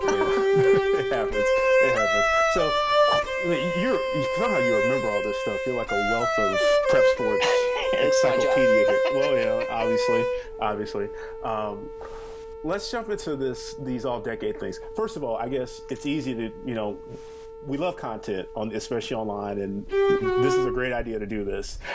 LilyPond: \new Staff \with { instrumentName = "violin" } { \time 4/4 \tempo 4 = 92 g'2 c''4 e''4 | d''4 c''2.~ | c''4 f''8 e''8 d''8 c''8 b'4 | c''2. b'4 |
a'1~ | a'1~ | a'1~ | a'2~ a'8 g'8 fis'4 | }